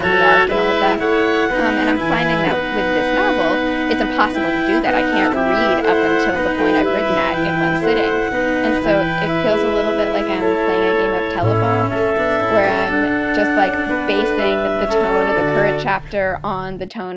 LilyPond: <<
  \new Staff \with { instrumentName = "clarinet" } { \time 4/4 \tempo 4 = 121 cis''4 e''4 fis''2 | gis''4 fis''2.~ | fis''8. g''4 fis''4 e''4 fis''16~ | fis''4~ fis''16 g''8 e''4 g''4 fis''16~ |
fis''4.~ fis''16 g''4 e''4~ e''16~ | e''4 cis''2 a'4 | e''2 fis''2~ | fis''4 e''4. d''4. | }
  \new Staff \with { instrumentName = "oboe" } { \time 4/4 a'4 b'4 cis''4 b'4~ | b'1~ | b'2~ b'16 a'8 g'4 c''16~ | c''8. b'2. c''16~ |
c''8. b'2.~ b'16~ | b'4 a'2 e'4 | a'1 | b'2 a'2 | }
  \new Staff \with { instrumentName = "cello" } { \time 4/4 fis'4 e'2 dis'4 | e'4 dis'2.~ | dis'8. e'4 dis'4 e'4~ e'16~ | e'8. dis'4 e'2~ e'16~ |
e'8. dis'4 e'2~ e'16~ | e'2. cis'4~ | cis'8 d'8 e'8 cis'8 d'2~ | d'2 cis'4 fis'4 | }
  \new Staff \with { instrumentName = "tuba" } { \time 4/4 fis4 gis4 a4 b4 | e4 b2.~ | b8. e'4 b4 c'8 b8 a16~ | a8. b8 a8 g8 fis8 e4 a16~ |
a8. b4 e4~ e16 gis4~ | gis4 a2 a,4 | a8 b8 cis'8 a8 d'4. cis'8 | b8 a8 g4 a4 d4 | }
>>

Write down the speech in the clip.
and the arc and all that. Um, and I'm finding that with this novel, it's impossible to do that. I can't read up until the point I've written at in one sitting. And so it feels a little bit like I'm playing a game of telephone where I'm just like basing the tone of the current chapter on the tone